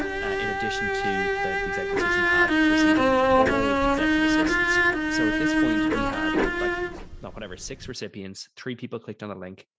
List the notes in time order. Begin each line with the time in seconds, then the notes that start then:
0.00 G4
2.00 F4
2.48 D#4
2.96 C4
3.49 C#4
3.97 D#4
4.48 F4
4.93 D#4
5.93 C#4
6.13 D#4
6.44 F4